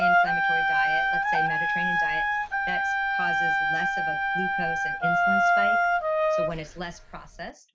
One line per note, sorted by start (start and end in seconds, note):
0.00 0.25 F5
0.25 1.23 G5
1.23 1.34 G#5
1.34 1.46 G5
1.47 2.47 G#5
2.50 5.00 G5
5.00 6.00 F5
6.00 6.50 D#5